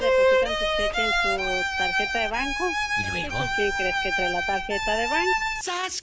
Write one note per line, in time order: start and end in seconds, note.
0.00 0.45 C5
0.45 0.92 D#5
0.93 1.37 F5
1.37 2.31 G5
2.33 3.27 G#5
3.29 4.69 G5
4.69 5.61 A5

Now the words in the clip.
depositan su cheque en su tarjeta de banco. ¿Y luego? tú ¿Quién crees que trae la tarjeta de banco? ¡Sas,